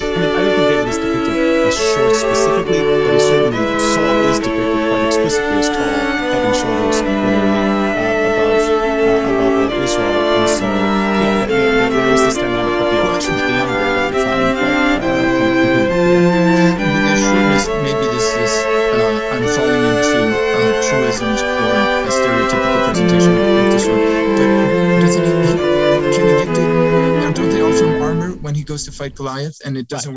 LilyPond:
<<
  \new Staff \with { instrumentName = "violin" } { \time 4/4 \tempo 4 = 68 d''4 e''2 d''4 | e''4 cis''4 fis''2 | e''2. d''4 | e''4 f''8 e''8 d''4 g''8 f''8 |
e''8 f''8 g''4 a''4 g''8 f''8 | e''2 fis''2 | g''4 e''4 d''4 c''4~ | c''4 d''8 c''8 b'4 a'4 | }
  \new Staff \with { instrumentName = "violin" } { \time 4/4 a'4. b'8 cis''4 a'4 | b'4 a'2 b'4~ | b'4 a'4. g'8 f'4 | ais'4 a'8 g'8 f'4 g'4~ |
g'4 c''2 b'4 | cis''2 d''4 c''4 | d''4 c''8 b'8 a'2~ | a'4 b'8 a'8 gis'4 e'4 | }
  \new Staff \with { instrumentName = "viola" } { \time 4/4 fis'4 e'4 a'8 g'8 fis'4 | e'2 d'2~ | d'2 cis'4 d'4~ | d'4 c'4 d'2 |
c'8 d'8 e'4 f'8 e'8 d'4 | a'1 | g'2 f'4 e'4 | f'2 b8 c'16 d'16 c'4 | }
  \new Staff \with { instrumentName = "cello" } { \time 4/4 d'4 cis'4 a4 d4 | gis4 a4 d'8 cis'8 b8 a8 | g4 a2 ais8 a8 | g4 a4 ais4 b4 |
c'4 c4 f4 g4 | a2 d'4 a4 | b4 c'4 f8 g8 a8 g8 | f8 e8 d4 e4 a,4 | }
>>